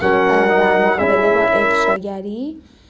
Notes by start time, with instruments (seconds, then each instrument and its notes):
0.00 tuba F#3, trombone C#4, horn A#4, trumpet F#5
0.49 trombone D#4
0.98 tuba C#4, trombone E4, horn G#4, trumpet E5
1.51 horn A#4